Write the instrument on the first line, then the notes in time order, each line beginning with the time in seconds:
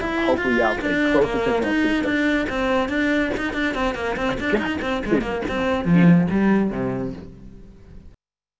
cello
0.00 E4
0.37 F4
0.81 D4
1.22 A#3
1.62 D#4
2.04 D4
2.49 C4
2.88 D4
3.37 D#4
3.53 D4
3.74 C4
3.94 A#3
4.16 C4
4.39 D4
4.57 D#4
4.81 C4
5.05 G#3
5.21 A#3
5.48 C4
5.84 F3
6.30 G3
6.70 C3